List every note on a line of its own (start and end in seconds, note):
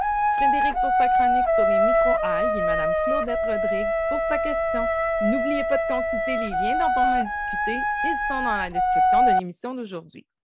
0.00 0.72 G#5
0.74 1.46 F#5
1.46 2.17 E5
2.17 3.25 D#5
3.27 6.50 E5
6.50 7.23 F#5
7.23 8.68 G#5
8.72 9.39 F#5